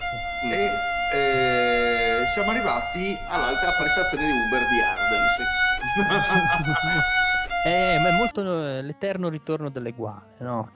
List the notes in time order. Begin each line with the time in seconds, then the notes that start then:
0.00 F5
3.32 F#5
4.16 G#5
4.96 F5
5.37 F#5
5.80 G#5
6.63 F#5
7.49 F5